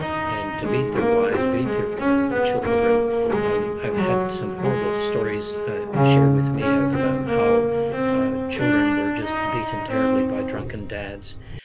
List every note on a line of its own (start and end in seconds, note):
0.00 0.64 D#4
0.64 0.97 G#3
1.00 1.32 A#3
1.35 1.65 C4
1.65 1.98 G#3
1.98 2.30 C#4
2.30 2.63 B3
2.65 3.31 A#3
3.32 3.98 G#3
3.98 4.63 F#3
4.63 5.94 G#3
5.94 6.60 C#3
6.60 6.93 C#4
6.94 7.26 C4
7.26 7.92 A#3
7.92 8.57 C4
8.58 9.22 D4
9.22 9.88 D#4
9.88 10.54 C4